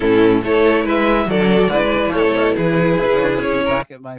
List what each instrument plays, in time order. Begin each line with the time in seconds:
0.00 cello A2, viola C#4, violin E4 A4
0.43 cello A3, viola E4, violin A4 C#5
0.84 cello G#3, violin B4 E5
1.25 cello F#3, viola F#4, violin A4 D5
1.69 cello G#3, viola E4, violin B4
2.12 cello A3, violin A4 C#5
2.55 cello E3, violin G#4 B4
2.97 cello E4
3.20 cello D4
3.38 cello C#4, violin C#5
3.64 violin A#4